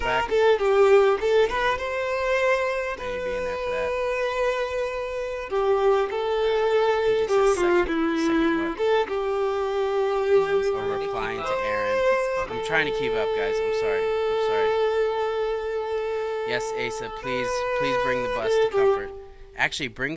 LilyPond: \new Staff \with { instrumentName = "violin" } { \time 4/4 \tempo 4 = 101 ais'8 a'8 g'4 a'8 b'8 c''4~ | c''4 b'2.~ | b'4~ b'16 g'4 a'4.~ a'16~ | a'16 g'8 f'8 e'4. a'8 g'8.~ |
g'2.~ g'16 c''8.~ | c''4 a'2.~ | a'1~ | a'4 b'2 a'8 g'8 | }